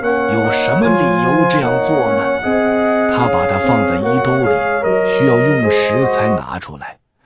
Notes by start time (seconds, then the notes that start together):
0.00 A#3 C#4 C#5 F#5
0.43 D#4
0.81 F3 F4 G#5
1.23 C5
1.59 A#3 D#4 C#5 F#5
2.02 C#4
2.42 C4 G#4 D#5
3.19 C#4 C#5 F5
3.63 C4
4.00 A#3 F#4 F#5
4.43 G#3 G#4 F5
4.81 F#3 A#4 D#5
5.62 G#3 G#4 C5
6.01 F#4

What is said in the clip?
有什么理由这样做呢？他把它放在衣兜里，需要用时才拿出来。